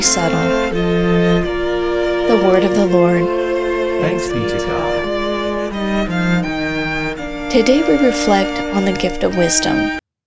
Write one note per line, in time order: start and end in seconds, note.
0.00 0.71 A3
0.00 0.73 C4
0.00 0.70 C5
0.00 0.71 F5
0.70 1.42 F3
0.70 5.73 F4
0.70 1.41 A4
0.70 1.43 D#5
1.43 2.87 A#3
1.43 2.89 A#4
1.43 2.85 D5
2.87 4.30 A3
2.87 4.28 C5
2.87 4.29 C5
4.28 5.02 A#3
4.28 9.99 A#4
4.28 5.71 D5
5.02 5.71 G#3
5.71 6.06 G3
5.71 7.17 D#4
5.71 6.08 D#5
6.07 6.43 F3
6.07 6.42 F5
6.42 7.17 D#3
6.42 7.14 G5
7.17 9.28 A#3
7.17 9.31 D4
7.17 9.31 F5
9.28 9.99 D#4
9.28 9.99 G5